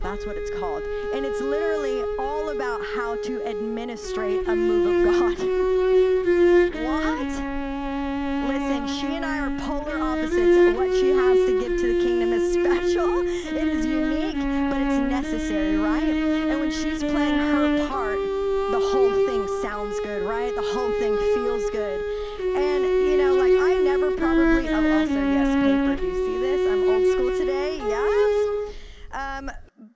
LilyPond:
\new Staff \with { instrumentName = "viola" } { \time 4/4 \tempo 4 = 67 gis'1~ | gis'8 fis'8 f'4 fis'4 f'8 dis'8 | cis'2. dis'8 f'8 | fis'4 f'2 dis'4 |
cis'4 dis'2 d'4 | g'2 gis'2~ | gis'4 fis'2 e'8 dis'8 | cis'4 fis'2 gis'4 | }